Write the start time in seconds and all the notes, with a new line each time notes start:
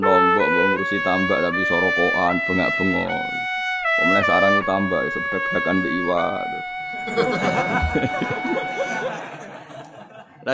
0.02 A4
0.38 B4
0.76 C#5
1.52 D5
2.28 E5
3.08 F#5
3.84 E5
4.22 D5
4.61 C#5
6.17 F#5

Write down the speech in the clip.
lombok, mbok ngurusi tambak tapi sorokoan, bengak-bengok. Pemenang sarang tambak, sebedak-bedakan mbek iwa. Lah